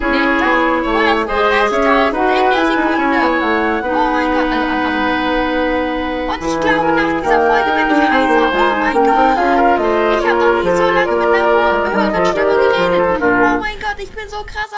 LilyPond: <<
  \new Staff \with { instrumentName = "flute" } { \time 4/4 \tempo 4 = 141 cis''2. dis''4 | e''4 fis''4 gis''2 | fis''1~ | fis''2. gis''4~ |
gis''4 g''2. | gis''4 g''4 f''4 dis''4 | cis''4 c''4 d''2 | dis''4 d''8 c''4. ais'4 | }
  \new Staff \with { instrumentName = "oboe" } { \time 4/4 gis'2 cis''4 c''4 | cis''4 b'2 cis''4~ | cis''4 b'2.~ | b'1 |
ais'8 gis'8 ais'2 c''4~ | c''4 ais'4 gis'8 ais'8 c''4 | ais'4 a'4 ais'2~ | ais'8 a'8 ais'4. a'8 f'4 | }
  \new Staff \with { instrumentName = "clarinet" } { \time 4/4 e'2. gis'4~ | gis'4 fis'4 e'2~ | e'4 dis'2.~ | dis'2. e'8 dis'8 |
e'4 ais4 dis'2 | f'8 dis'8 cis'8 dis'8 f'2~ | f'1 | dis'8 f'8 g'4 f'8. dis'16 d'4 | }
  \new Staff \with { instrumentName = "bassoon" } { \time 4/4 cis'4 b4 a4 gis4 | cis'4 dis'4 e'8 dis'8 cis'8 b8 | a4 b2.~ | b2. e4~ |
e4 dis4 dis'8 d'8 c'8 ais8 | gis4 ais8 c'8 cis'4 a4 | ais4 f4 ais4. gis8 | g8 f8 dis4 f4 ais,4 | }
>>